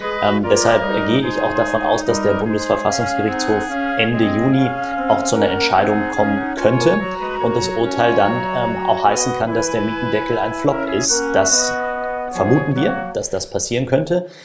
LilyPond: <<
  \new Staff \with { instrumentName = "flute" } { \time 4/4 \tempo 4 = 146 dis''4 d''4 dis''4 c''4~ | c''8 cis''8 dis''4 c''4 f''4 | fis''4 f''4 dis''4 f''4~ | f''4 fis''2 f''8 fis''8 |
gis''4 ais''2 gis''4 | ais''2 fis''4 gis''4~ | gis''2 e''4 fis''8 e''8 | dis''2 cis''2 | }
  \new Staff \with { instrumentName = "oboe" } { \time 4/4 b'4 ais'2 gis'4~ | gis'4 ais'4 gis'2~ | gis'1~ | gis'4 ais'4 gis'2 |
cis''4. b'8 cis''2~ | cis''2 dis''4 b'4~ | b'2 ais'8 gis'8 fis'4~ | fis'2 gis'4 fis'4 | }
  \new Staff \with { instrumentName = "clarinet" } { \time 4/4 gis'8 fis'8 f'4 dis'2~ | dis'2. cis'4 | dis'4 cis'4 c'4 cis'4~ | cis'2 dis'4 cis'8 dis'8 |
f'4 fis'2~ fis'8 f'8 | fis'2. e'4~ | e'2. cis'4 | b2. ais4 | }
  \new Staff \with { instrumentName = "bassoon" } { \time 4/4 gis4 ais8 gis8 g4 gis4~ | gis4 g4 gis4 cis'4 | c'4 cis'4 gis4 cis4 | c'4 ais4 c'4 cis'4~ |
cis'8 ais8 fis8 gis8 ais8 fis8 cis'4 | fis2 b4 e4~ | e4 e'4 cis'4 ais4 | b2 f4 fis4 | }
>>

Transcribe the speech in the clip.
Ähm, deshalb gehe ich auch davon aus, dass der Bundesverfassungsgerichtshof Ende Juni auch zu einer Entscheidung kommen könnte und das Urteil dann ähm, auch heißen kann, dass der Mietendeckel ein Flop ist. Das vermuten wir, dass das passieren könnte,